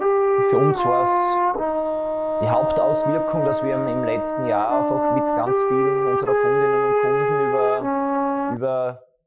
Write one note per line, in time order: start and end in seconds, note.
0.00 0.77 G4
0.77 1.54 F4
1.57 4.68 D#4
4.68 5.46 D4
5.46 6.24 G4
6.26 7.80 G#4
7.80 8.57 C#4